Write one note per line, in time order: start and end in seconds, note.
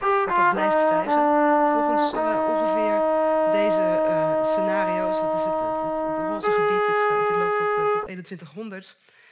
0.01 0.28 G4
0.28 0.55 F4
0.56 1.05 D#4
1.05 2.13 D4
2.15 6.42 D#4
6.42 8.03 G#4